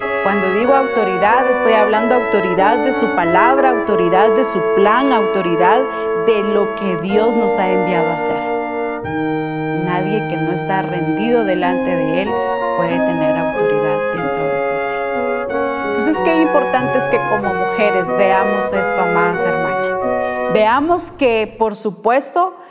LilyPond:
<<
  \new Staff \with { instrumentName = "trumpet" } { \time 4/4 \tempo 4 = 93 e''4 fis''4 d''4 e''4 | fis''4 e''8 d''8 cis''2~ | cis''2. f''4~ | f''2 g''2~ |
g''2 gis''4 ais''4 | gis''2 f''2 | fis''4 ais''8 gis''4. fis''4 | dis''4 f''4 fis''4 dis''4 | }
  \new Staff \with { instrumentName = "horn" } { \time 4/4 cis''2 b'4 a'4~ | a'4 gis'4 a'2~ | a'2. ais'4~ | ais'1~ |
ais'2 c''4 cis''4 | dis''4 c''4 cis''2~ | cis''4 b'4 cis''8. b'16 ais'4 | b'2 cis''4. b'8 | }
  \new Staff \with { instrumentName = "trombone" } { \time 4/4 gis'4 fis'2 e'4 | d'8 cis'8 e'2.~ | e'2. d'4~ | d'2 dis'2~ |
dis'2. fis'8 f'8 | dis'4 gis'2. | cis'4 fis'4. f'8 fis'4~ | fis'4 gis'4 fis'2 | }
  \new Staff \with { instrumentName = "tuba" } { \time 4/4 cis'4 ais4 b4 cis'4 | d'4 e'4 a2~ | a2. ais4~ | ais2 dis2~ |
dis4 dis'4 c'4 ais4 | c'4 gis4 cis'4. b8 | ais8 gis8 fis4 cis4 fis4 | b8 ais8 gis4 ais8 fis8 b4 | }
>>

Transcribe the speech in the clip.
Cuando digo autoridad, estoy hablando autoridad de su palabra, autoridad de su plan, autoridad de lo que Dios nos ha enviado a hacer. Nadie que no está rendido delante de Él puede tener autoridad dentro de su reino. Entonces, qué importante es que como mujeres veamos esto, amadas hermanas. Veamos que, por supuesto,